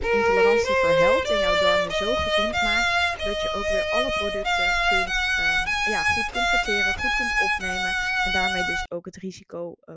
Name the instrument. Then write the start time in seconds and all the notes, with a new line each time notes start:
violin
0.02 A#4
0.64 C5
1.24 D5
1.90 D#5
2.52 F5
3.18 D#5
4.44 F5
5.06 F#5
5.66 G#5
6.34 F5
6.65 F#5
6.98 G#5
7.60 F#5